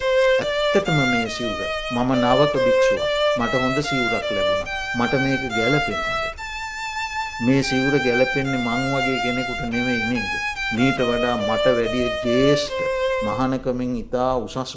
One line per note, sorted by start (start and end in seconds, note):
0.00 0.41 C5
0.41 0.83 D5
0.85 1.25 F5
1.25 2.09 D#5
2.12 2.54 D5
2.54 2.96 C5
2.97 3.39 D5
3.39 3.82 E5
3.83 4.22 F5
4.22 4.64 D5
4.65 5.49 G5
5.49 5.91 F5
5.91 6.33 E5
6.37 7.61 A5
7.61 8.44 G5
8.44 9.71 F5
9.71 10.14 G5
10.14 10.55 G#5
10.55 10.77 G5
10.77 10.98 F5
10.98 11.40 D#5
11.40 11.82 D5
11.82 12.24 D#5
12.24 12.66 D5
12.69 13.53 C5